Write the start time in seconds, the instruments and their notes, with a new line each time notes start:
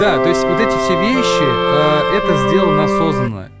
0.00 bassoon C3, clarinet G4, oboe C5, flute E5
1.11 bassoon F3, clarinet A4, flute D5
2.22 bassoon G3, clarinet G4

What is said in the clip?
Да, то есть вот эти все вещи, э, это сделано осознанно.